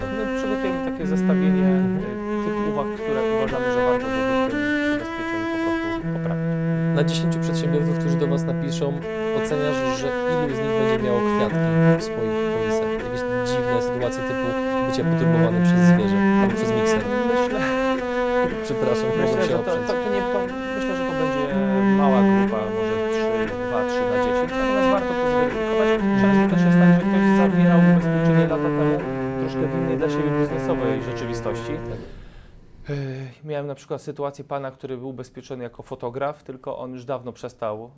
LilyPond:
\new Staff \with { instrumentName = "cello" } { \time 4/4 \tempo 4 = 60 c'4 fis4 gis4 a8 b8 | c'8 d'8 e'4 e2~ | e4 a8 c'8 b8 a8 gis8 e8 | a4 b4 c'4 e8 f8 |
g8 a8 b8 c'8 b8 a4 b8~ | b8 c'4 g4 a4 b8~ | b8 c'8 b8 a8 g8 f8 g8 f8 | e8 d8 c4 d8 c8 ais,4 | }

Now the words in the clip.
Tak, my przygotujemy takie zestawienie mhm. Y, tych uwag, które uważamy, że warto byłoby w tym ubezpieczeniu po prostu poprawić. Na 10 przedsiębiorców, którzy do Was napiszą, oceniasz, że ilu z nich będzie miało kwiatki w swoich polisach? Jakieś dziwne sytuacje typu bycia poturbowanym przez zwierzę albo przez mikser? Myślę. Przepraszam, nie myślę, że to, to, to, nie, to Myślę, że to będzie mała grupa, może 3, 2, 3 na 10, natomiast warto to zweryfikować. Mhm. Często też jest tak, że ktoś zawierał ubezpieczenie lata temu troszkę w innej dla siebie biznesowej rzeczywistości. Tak Miałem na przykład sytuację pana, który był ubezpieczony jako fotograf, tylko on już dawno przestał